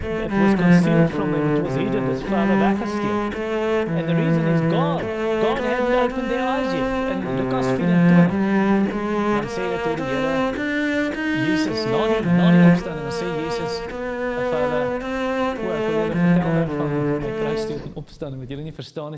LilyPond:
\new Staff \with { instrumentName = "cello" } { \time 4/4 \tempo 4 = 108 a8 g8 f8 e8 d4 c4 | g4 gis4 a4 e4~ | e4 a4 b4 c'4~ | c'4 c4 f4 g4 |
gis4 ais4 c'4 d'4 | dis'4 a4 f4 ais4~ | ais4 b2 c'4 | a4 f8 e8 d4 a4 | }